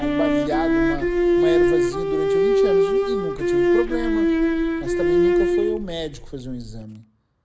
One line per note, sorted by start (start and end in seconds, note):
0.00 0.48 D4
0.50 0.99 E4
0.99 1.91 F4
1.91 3.37 G4
3.39 3.88 F4
3.88 4.84 E4
4.84 5.81 F4